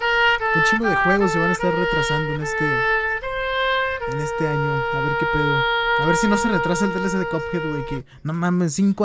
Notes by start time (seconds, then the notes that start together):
0.00 A#4
0.39 A4
0.82 G4
1.19 A4
1.59 A#4
2.41 A4
3.21 C5
4.00 A#4